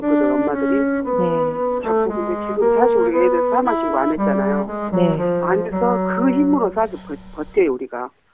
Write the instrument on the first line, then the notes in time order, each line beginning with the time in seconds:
bassoon
0.00 D4
0.52 C#4
1.03 B3
1.83 A3
2.07 G#3
2.59 A#3
3.11 B3
3.63 E4
4.17 G3
4.66 G#3
4.91 F#3
5.17 F3
5.71 F#3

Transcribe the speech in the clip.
있거든 엄마들이 네. 자꾸 근데 지금 사실 우리가 애들 사망 신고 안 했잖아요. 네. 안 해서 그 힘으로 사실 버, 버텨요 우리가.